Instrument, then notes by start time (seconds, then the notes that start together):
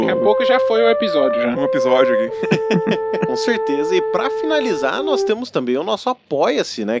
horn
0.00 C5
0.74 D5
1.52 C5
2.28 A4
4.94 G4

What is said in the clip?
Daqui a pouco já foi o episódio já. Um episódio aqui. Com certeza. E para finalizar, nós temos também o nosso Apoia-se, né?